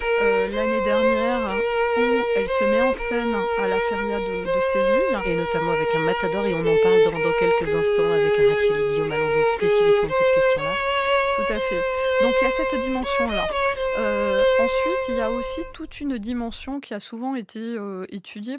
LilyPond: \new Staff \with { instrumentName = "violin" } { \time 4/4 \tempo 4 = 122 ais'4 c''2 ais'4~ | ais'4 c''4 ais'2~ | ais'4 c''4. ais'4.~ | ais'4. a'4 ais'4 gis'8~ |
gis'2~ gis'8 ais'4 gis'8~ | gis'8 c''4 cis''2 c''8~ | c''2~ c''8 cis''8 dis''8 cis''8 | c''1 | }